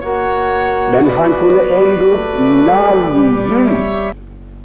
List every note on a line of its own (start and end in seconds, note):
0.00 1.02 A#3
0.00 3.11 F#4
0.00 1.03 C#5
0.00 1.05 F#5
1.02 2.05 B3
1.02 3.65 B4
1.02 3.62 D5
2.10 3.13 A3
3.11 4.12 G3
3.11 4.12 G4
3.62 4.12 C#5
3.62 4.12 E5